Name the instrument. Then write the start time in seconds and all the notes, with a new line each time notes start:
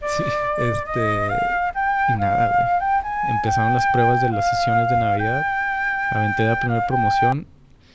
flute
0.01 D5
0.85 D#5
1.28 F5
1.74 G5
2.18 F5
2.80 G5
3.02 G#5
3.45 G5
4.31 F5
5.18 G5
6.68 F5
6.90 G5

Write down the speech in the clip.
Sí. Este, y nada, güey. Empezaron las pruebas de las sesiones de Navidad. Aventé la primera promoción